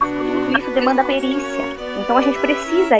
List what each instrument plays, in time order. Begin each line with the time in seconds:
0.00 cello B2, viola B3, violin D4 F#4
0.58 cello B3, viola D4, violin F#4 B4
1.17 cello A#3, viola C#4, violin C#5
1.75 cello B3, viola B3, violin D5
2.06 viola G4, violin B4
2.34 cello C#4, violin E5
2.65 viola E4, violin A#4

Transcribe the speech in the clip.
Tudo isso demanda perícia. Então, a gente precisa